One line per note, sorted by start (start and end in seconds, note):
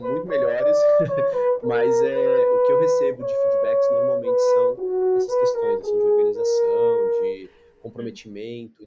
0.00 0.26 B4
0.28 0.55 C#5
0.58 1.07 D5
1.07 1.33 C#5
1.33 1.59 B4
1.62 2.11 A#4
2.11 3.16 B4
3.19 4.23 C#5
4.23 4.76 B4
4.78 5.28 F#4
5.28 5.54 B4
5.54 5.80 A#4
5.83 6.34 G#4
6.34 7.40 A#4